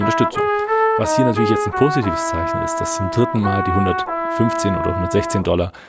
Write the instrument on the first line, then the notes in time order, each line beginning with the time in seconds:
trombone
0.00 E4
0.35 G#4
0.67 A4
1.02 D#4
1.35 G#4
1.72 F#4
2.03 E4
3.43 F#4
4.07 E4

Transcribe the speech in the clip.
Unterstützung. Was hier natürlich jetzt ein positives Zeichen ist, dass zum dritten Mal die 115 oder 116 Dollar